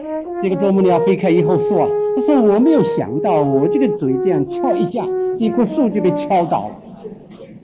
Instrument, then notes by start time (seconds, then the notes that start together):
horn
0.00 D#4
0.25 F4
0.48 C#4
0.73 A#4
1.18 G#4
2.58 A#4
3.06 G#4
4.00 F#4
4.45 F4
4.94 F#4
5.40 F4
5.67 D#4
5.89 D4